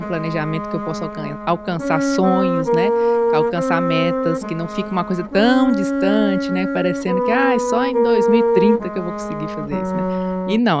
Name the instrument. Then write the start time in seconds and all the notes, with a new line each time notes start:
bassoon
0.00 G#3
1.77 C#4
2.21 C4
2.65 A#3
3.53 C4
4.40 G#3
5.30 C#4
7.05 B3
7.92 A#3
8.78 G#3
9.70 F#3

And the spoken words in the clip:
um planejamento que eu possa alcan alcançar sonhos, né? Alcançar metas, que não fique uma coisa tão distante, né? Parecendo que ah, só em 2030 que eu vou conseguir fazer isso, né? E não,